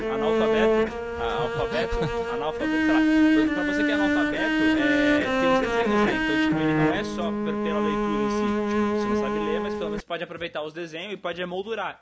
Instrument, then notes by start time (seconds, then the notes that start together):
cello
0.00 A3
0.87 A#3
2.60 D#4
3.47 D4
4.36 D#4
4.77 D4
5.24 C4
5.64 A#3
5.85 G#3
6.10 D#4
6.51 D#3
6.94 G#3